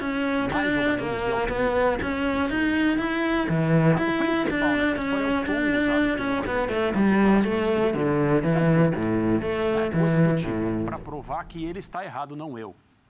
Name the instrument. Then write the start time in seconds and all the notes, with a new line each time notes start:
cello
0.00 C#4
0.52 D4
0.98 A#3
1.48 B3
2.02 C#4
2.49 D#4
2.98 E4
3.48 E3
3.97 E4
4.50 D4
4.96 C#4
5.46 D4
6.18 C#4
6.46 B3
6.68 A3
6.94 G3
7.44 A3
7.94 D3
8.42 E3
8.95 A2
9.41 A3
9.93 E3
10.42 A2